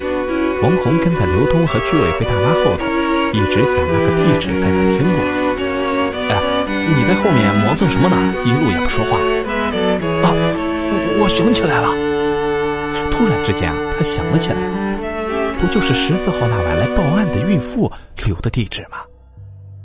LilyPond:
<<
  \new Staff \with { instrumentName = "violin" } { \time 4/4 \tempo 4 = 108 b'2. e''4 | d''4 cis''4 b'2 | ais'4 b'4 cis''4 d''4 | fis''4 e''4 fis''2~ |
fis''4 e''8 d''8 cis''8 d''8 cis''4~ | cis''4 fis''2.~ | fis''2. e''4 | fis''4 d''2. | }
  \new Staff \with { instrumentName = "violin" } { \time 4/4 fis'2 b'4 cis''4 | b'4 ais'4 b'4 g'4 | fis'1 | b'2 ais'4 fis'8 b'8 |
cis''4 b'8 a'8 gis'4 a'4~ | a'1~ | a'2.~ a'8 g'8 | fis'1 | }
  \new Staff \with { instrumentName = "viola" } { \time 4/4 d'8 e'8 fis'8 e'8 fis'4 g'4 | fis'4 e'4 fis'4 e'8 d'8 | cis'4 d'4 cis'4 b8 cis'8 | d'4 cis'8 b8 cis'4 b4 |
fis'4 b4 e'2~ | e'4 d'2.~ | d'2.~ d'8 cis'8~ | cis'4 b2. | }
  \new Staff \with { instrumentName = "cello" } { \time 4/4 b8 cis'8 d'8 cis'8 d'8 b8 ais4 | b4 cis'4 d'8 b8 e4 | fis4 b4 ais4 b4 | g2 fis4 b4 |
a4 gis8 fis8 e4 a4 | a,4 d2.~ | d4. e8 fis8 g8 a4 | ais4 b2. | }
>>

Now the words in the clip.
王红跟在刘东和居委会大妈后头，一直想那个地址在哪听过。哎，你在后面磨蹭什么呢？一路也不说话。啊，我我想起来了。突然之间啊，他想了起来。不就是十四号那晚来报案的孕妇留的地址吗？